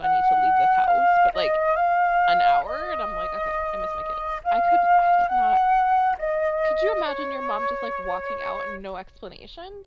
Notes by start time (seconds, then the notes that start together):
0.00 F#5
0.87 F5
1.34 D#5
1.76 F5
2.65 D#5
4.44 F5
5.28 F#5
6.18 D#5
7.05 C#5